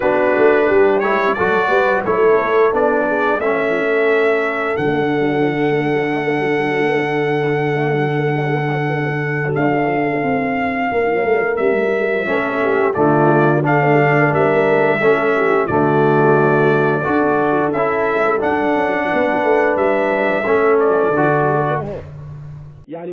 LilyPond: <<
  \new Staff \with { instrumentName = "trumpet" } { \time 4/4 \tempo 4 = 88 b'4. cis''8 d''4 cis''4 | d''4 e''2 fis''4~ | fis''1~ | fis''2 f''2~ |
f''4 e''2 d''4 | f''4 e''2 d''4~ | d''2 e''4 fis''4~ | fis''4 e''4. d''4. | }
  \new Staff \with { instrumentName = "horn" } { \time 4/4 fis'4 g'4 a'8 b'8 a'4~ | a'8 gis'8 a'2.~ | a'1~ | a'1 |
ais'2 a'8 g'8 f'4 | a'4 ais'4 a'8 g'8 fis'4~ | fis'4 a'2. | b'2 a'2 | }
  \new Staff \with { instrumentName = "trombone" } { \time 4/4 d'4. e'8 fis'4 e'4 | d'4 cis'2 d'4~ | d'1~ | d'1~ |
d'2 cis'4 a4 | d'2 cis'4 a4~ | a4 fis'4 e'4 d'4~ | d'2 cis'4 fis'4 | }
  \new Staff \with { instrumentName = "tuba" } { \time 4/4 b8 a8 g4 fis8 g8 a4 | b4 a2 d4~ | d1~ | d2 d'4 c'4 |
ais8 a8 g4 a4 d4~ | d4 g4 a4 d4~ | d4 d'4 cis'4 d'8 cis'8 | b8 a8 g4 a4 d4 | }
>>